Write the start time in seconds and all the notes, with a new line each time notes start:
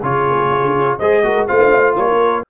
0.00 C#3 F4 G#4 C#5
0.99 G#3 G#4 C5 D#5
1.23 F#4 A#4
1.47 A3 F4 C5 F5
1.97 A#3 A#4 C#5